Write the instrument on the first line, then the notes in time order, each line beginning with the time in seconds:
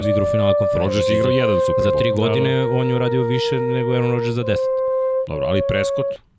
horn
0.00 D5
0.85 C5
2.18 A#4
4.40 C5
5.30 C#5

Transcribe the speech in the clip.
u igru finala konferencije. Rodgers je igrao Za- jedan Super Za Bowl. tri Da, godine on je uradio više nego Aaron Rodgers za deset. Dobro, ali Prescott?